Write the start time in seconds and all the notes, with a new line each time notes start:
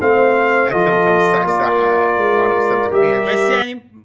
0.00 A3 C4 C5 F5
0.70 F3 F4 A4 D#5
1.44 A#3 A#4 D5
2.16 G#3
2.91 G3 G4 E5